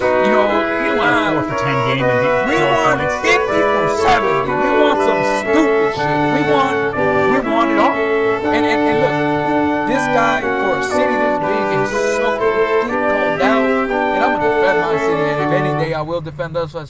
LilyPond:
<<
  \new Staff \with { instrumentName = "trumpet" } { \time 4/4 \tempo 4 = 121 b'2. cis''4 | dis''8 e''4. d''8 cis''8 d''4 | cis''4 b'4 e''2 | fis''2 d''4 e''4~ |
e''4 fis''2. | g''4 fis''4 d''4 b'4~ | b'4 c''4 d''4 e''4 | g''4 fis''4 e''8 d''4. | }
  \new Staff \with { instrumentName = "violin" } { \time 4/4 fis'4 gis'2 ais'4 | b'4 cis''4 b'2 | a'8 g'8 fis'4 b'4 a'4~ | a'2 g'4 e'4 |
a'1 | b'4 fis'2 g'4 | b'4 a'4 g'2~ | g'4 a'2. | }
  \new Staff \with { instrumentName = "trombone" } { \time 4/4 dis'4 e'2. | fis'2. e'4~ | e'4 d'2 cis'4 | d'4 cis'4 d'4 cis'4~ |
cis'4 d'2.~ | d'4 cis'4 d'2 | e'2 d'4 c'4 | d'2 cis'4 fis'4 | }
  \new Staff \with { instrumentName = "tuba" } { \time 4/4 b4 e'4 dis'4 cis'4 | b4 ais4 b8 a8 gis4 | a8 ais8 b8 a8 g4 a4 | d4 a4 b4 cis'4 |
a4 d'4 d4 d'4 | b4 ais4 b4 g4 | gis4 a4 b4 c'4 | b4 a2 d4 | }
>>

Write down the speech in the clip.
You know, We don't want a four for ten game and be we want points. 50 for 70. We want some stupid shit. We want we want it all. And, and and look, this guy for a city this big and so we get called out and I'm gonna defend my city and if any day I will defend us as